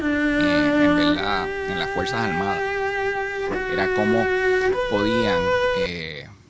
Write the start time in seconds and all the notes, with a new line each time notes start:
0.00 D4
1.15 G4
3.53 F#4
4.73 B4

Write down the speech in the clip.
eh, en verdad, en las Fuerzas Armadas. Era cómo podían, eh,